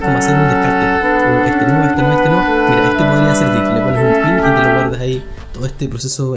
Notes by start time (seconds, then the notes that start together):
0.00 F#3 C#4 A4 F#5
1.00 B3 D4
1.46 C#4
1.96 B3 B4
2.45 A3
2.94 G3 E5
3.94 A3 C#4 A4
4.42 G4